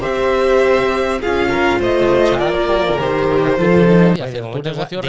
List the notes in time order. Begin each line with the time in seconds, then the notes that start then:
0.00 C4 G4 C5 E5
1.20 C#4 F4 G#4 F5
1.49 A#4
1.79 A3 C5 D#5
2.38 A#3 A#4 D5
2.98 D#3 G4 C5
3.58 F3 F4 A4
3.87 D#4